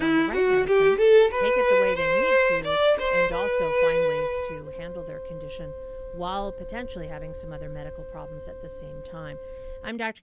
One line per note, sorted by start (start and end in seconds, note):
0.00 0.30 E4
0.33 0.66 F#4
0.67 0.97 G4
0.97 1.30 A4
1.31 1.95 B4
1.95 2.61 C5
2.64 2.97 D5
2.99 3.31 C5
3.31 4.62 B4
4.62 9.89 C5